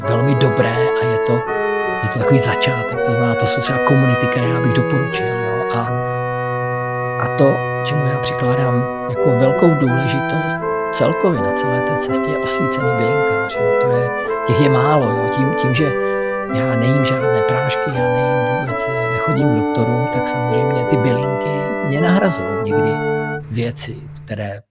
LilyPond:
<<
  \new Staff \with { instrumentName = "trumpet" } { \time 4/4 \tempo 4 = 82 cis''2 dis''4 e''4 | fis''4 dis''4 cis''2 | dis''1~ | dis''8 e''4 g''4 c''4 d''8~ |
d''8 e''4 f''4 e''8 d''8 c''8~ | c''8 d''2 e''4 fis''8~ | fis''8 g''4 e''4 fis''4.~ | fis''4 e''2 fis''4 | }
  \new Staff \with { instrumentName = "horn" } { \time 4/4 gis'4 a'2 b'4 | cis''4 b'2 ais'4 | b'1~ | b'2~ b'8 a'4 g'8~ |
g'4. a'4 b'4 a'8~ | a'8 g'8 a'8 b'4 c''4.~ | c''8 b'4 a'2 b'8~ | b'2 a'2 | }
  \new Staff \with { instrumentName = "trombone" } { \time 4/4 e'2 fis'4 b4 | fis'2 gis'4 fis'4~ | fis'1~ | fis'8 b4 e'2 d'8~ |
d'8 c'2 b4 e'8~ | e'8 d'4 g'2 a'8~ | a'8 d'4 e'4 d'4.~ | d'2 cis'4 a4 | }
  \new Staff \with { instrumentName = "tuba" } { \time 4/4 cis'8 b8 a4 gis8 fis8 gis4 | ais4 b4 e4 fis4 | b,2.~ b,8 b8~ | b8 g8 fis8 e4 a4 b8~ |
b8 c'4 a4 gis4 a8~ | a8 b4 g4 c'4 a8~ | a8 b4 cis'4 d'8 cis'8 b8 | a8 g4. a4 d4 | }
>>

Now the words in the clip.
velmi dobré a je to, je to takový začátek, to znamená, to jsou třeba komunity, které já bych doporučil. Jo, a, a to, čemu já přikládám jako velkou důležitost celkově na celé té cestě, je osvícený bylinkář. Jo, to je, těch je málo, jo, tím, tím, že já nejím žádné prášky, já nejím vůbec, nechodím k doktorům, tak samozřejmě ty bylinky mě nahrazují někdy věci, které